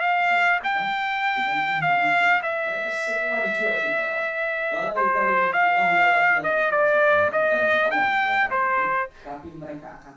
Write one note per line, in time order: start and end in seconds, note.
0.00 0.59 F5
0.63 1.81 G5
1.81 2.41 F5
2.42 4.94 E5
4.95 5.52 C5
5.52 6.42 F5
6.43 6.71 D#5
6.71 7.30 D5
7.32 7.90 D#5
7.90 8.50 G5
8.50 9.09 C5